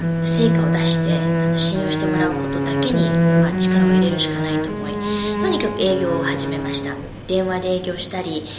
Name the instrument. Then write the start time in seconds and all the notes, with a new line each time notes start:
cello
0.00 E3
1.74 D#3
2.31 C#3
2.91 E3
3.51 F#3
4.09 D#3
4.67 G#3
5.84 C#3